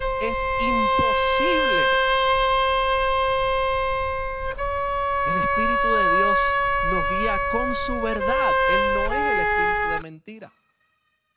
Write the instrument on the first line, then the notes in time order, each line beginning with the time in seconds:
oboe
0.00 C5
4.57 C#5
8.19 C5
9.09 G#4